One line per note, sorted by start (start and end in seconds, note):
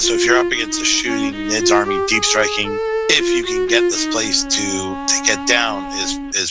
0.02 0.52 F4
0.52 1.05 D#4
1.05 1.31 C#4
1.32 1.58 D#4
1.58 1.84 F4
1.84 2.10 G4
2.10 2.63 G#4
2.63 3.16 A4
3.18 3.43 F4
3.43 3.67 F#4
3.67 3.92 F4
3.92 4.19 D#4
4.20 6.31 C#4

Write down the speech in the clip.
so if you're up against a shooting Nids army, deep striking, if you can get this place to to get down, is is